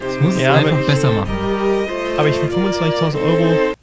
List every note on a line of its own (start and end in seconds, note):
0.00 0.62 C3
0.00 1.26 D#4
0.00 0.93 G4
0.00 1.25 C5
0.64 1.24 C4
0.93 1.25 A4
1.24 1.87 G3
1.24 1.87 G4
1.24 1.86 A#4
1.24 2.50 D#5
1.86 2.50 A3
1.86 3.12 F4
1.86 2.49 C5
2.50 3.11 A#3
2.50 3.13 A#4
2.50 3.13 D5
3.11 3.74 C4
3.11 3.74 D#4
3.11 3.74 A4
3.11 3.74 C5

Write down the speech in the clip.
Ich muss es Ja, aber einfach ich- besser machen. Aber ich finde 25.000 Euro,